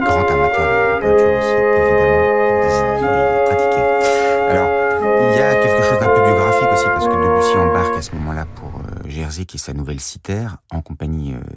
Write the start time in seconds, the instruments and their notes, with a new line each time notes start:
0.00 tuba C#4, trombone F4, horn G#4, trumpet F5
0.52 trombone G4, horn A#4
1.00 tuba G#3, trombone G#4, horn C5, trumpet D#5
3.00 tuba C#4, horn C#5, trumpet F5
5.00 tuba G#3, horn C5, trumpet D#5
6.02 tuba A3, trombone F4, trumpet F5
6.99 tuba A#3, horn A#4, trumpet C#5